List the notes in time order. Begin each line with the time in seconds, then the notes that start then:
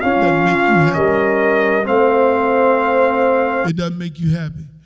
0.00 C#4 F4 F5
0.93 G3 A#4 D#5
1.83 A3 C4 C5 F5